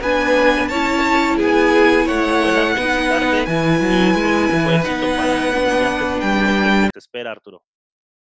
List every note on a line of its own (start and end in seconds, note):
0.00 0.70 B3
0.00 0.72 D4
0.00 0.69 B4
0.00 0.67 G#5
0.67 1.39 C#4
0.67 2.78 E4
0.67 1.36 C#5
0.67 1.36 A5
1.36 2.08 B3
1.36 2.05 G#4
1.42 2.07 G#5
2.05 2.77 A3
2.05 2.74 C#5
2.05 3.45 F#5
2.76 3.46 B3
2.76 3.47 D#4
2.76 6.90 B4
3.45 3.80 E3
3.45 4.83 E4
3.45 4.83 G#5
3.80 4.14 F#3
4.14 4.48 G#3
4.52 4.86 E3
4.83 6.21 B3
4.83 5.52 D#4
4.83 6.20 F#5
5.53 6.90 D4
6.20 6.90 G3
6.20 6.89 G5